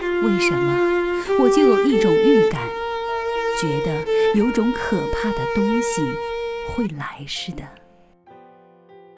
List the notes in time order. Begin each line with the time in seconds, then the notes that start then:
0.00 F4
1.27 G4
1.91 A4
2.53 A#4
4.05 A4
4.39 A#4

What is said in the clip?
为什么，我就有一种预感，觉得有种可怕的东西会来似的。